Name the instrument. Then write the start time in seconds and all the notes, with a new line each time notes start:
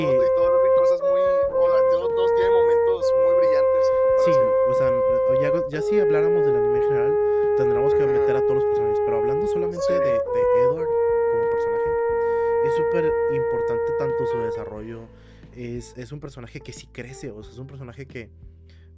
horn
0.00 C5
1.00 C#5
1.51 C5
2.01 A#4
3.00 C5
5.75 G#4
9.75 C#5
10.25 B4
10.76 A#4